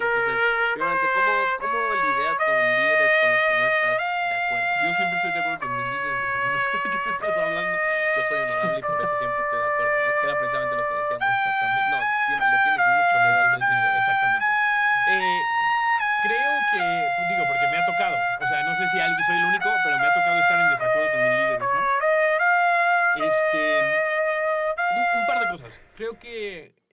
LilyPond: \new Staff \with { instrumentName = "trumpet" } { \time 4/4 \tempo 4 = 75 ais'4 c''4 cis''4 dis''4~ | dis''4 f''2 cis''4~ | cis''4 dis''2 d''4~ | d''2 g''4 gis''8 g''8 |
f''4 g''4 gis''4 ais''4 | gis''4 f''2 fis''4 | gis''8 fis''8 f''4 dis''4 cis''8 dis''8 | f''4 dis''2 f''4 | }